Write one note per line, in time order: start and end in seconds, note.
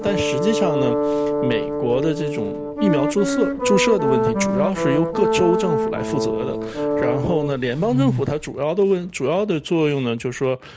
0.00 2.75 D3
2.75 3.14 D4
3.15 3.54 C#4
3.58 3.97 B3
3.97 4.33 A3
4.33 4.72 G3
4.73 5.12 E3
5.12 5.91 A3
5.91 6.70 A2
6.72 7.51 D3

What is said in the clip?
但实际上呢，美国的这种疫苗注射注射的问题，主要是由各州政府来负责的。然后呢，联邦政府它主要的问主要的作用呢，就是说，